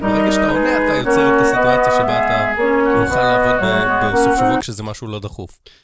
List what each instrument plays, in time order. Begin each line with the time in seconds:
0.00 bassoon G3, clarinet D#4, oboe A#4, flute D#5
0.50 bassoon G#3, oboe G#4, flute B4
1.02 bassoon A#3, clarinet C#4, oboe F#4, flute C#5
1.53 clarinet B3, bassoon B3, flute D#5
2.03 bassoon G#3, oboe G#4, flute E5
2.56 bassoon A#3, clarinet C#4, flute C#5
2.84 oboe F#4
3.08 bassoon B3, clarinet B3, flute D#5
3.58 bassoon F#3, clarinet A3, flute C#5
3.84 bassoon G#3, clarinet B3
4.10 bassoon A#3, clarinet C#4, flute F#5
4.35 bassoon C4, clarinet D#4